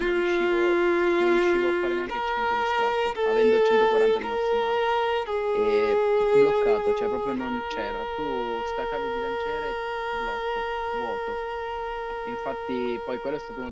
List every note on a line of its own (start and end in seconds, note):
0.00 2.07 F4
2.09 3.14 A#4
3.15 4.20 A4
4.22 5.25 A#4
5.25 7.36 G#4
7.39 13.69 A#4